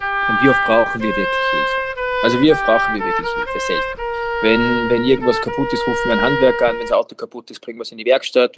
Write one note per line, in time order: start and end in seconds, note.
0.00 0.99 G4
0.99 1.95 C5
1.95 2.45 B4
2.49 2.98 G4
2.98 3.22 A4
3.22 3.46 A#4
3.46 3.95 C5
3.97 5.21 A#4
5.21 5.45 A4
5.46 6.93 A#4